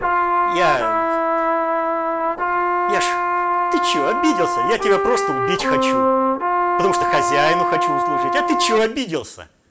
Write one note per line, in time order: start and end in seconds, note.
0.01 0.80 F4
0.80 2.38 E4
2.38 4.78 F4
4.80 5.60 G4
5.62 6.40 C4
6.40 8.80 F4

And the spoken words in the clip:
Я я ж, ты чё, обиделся? Я тебя просто убить хочу. Потому что хозяину хочу услужить. А ты чё обиделся?